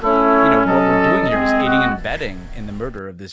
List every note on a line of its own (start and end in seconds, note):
0.00 0.64 A3
0.00 1.29 C#4
0.00 0.66 E4
0.00 0.65 C#5
0.64 1.29 F#3
0.64 1.30 A4
0.64 1.96 D#5
1.29 1.99 G#3
1.29 1.94 C4
1.29 1.63 G#4
1.65 1.98 F#4